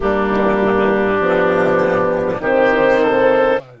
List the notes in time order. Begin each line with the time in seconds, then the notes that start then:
0.00 G3 A#3 D4 G4
1.19 F3 B3
2.39 D#3 C4 G4 C5
3.02 A4